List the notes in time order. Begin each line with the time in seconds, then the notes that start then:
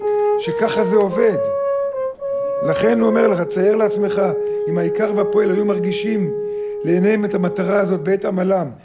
0.00 G#4
0.42 A#4
1.09 C5
1.30 C#5
1.92 C5
2.18 C#5
2.99 C5
3.42 G#4